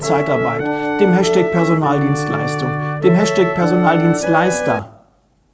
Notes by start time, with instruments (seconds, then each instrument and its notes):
0.00 tuba A3, trombone C#4, horn A4, trumpet E5
0.59 tuba D4, trombone D4, trumpet F#5
1.22 tuba A3, trumpet E5
1.51 trombone C#4
1.80 tuba D3, trombone F#4, trumpet D5
3.00 tuba A3, trombone A4, horn C#5, trumpet E5
3.60 tuba D4, horn D5, trumpet F#5
4.21 tuba C#4, trombone B4, trumpet G#5
4.51 tuba B3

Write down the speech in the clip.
Zeitarbeit, dem Hashtag Personaldienstleistung, dem Hashtag Personaldienstleister.